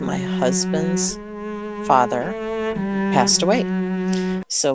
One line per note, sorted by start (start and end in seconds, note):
0.00 1.08 F#3
1.08 2.19 G#3
2.23 2.76 A3
2.76 3.30 G3
3.30 4.41 F#3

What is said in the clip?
my husband's father passed away. So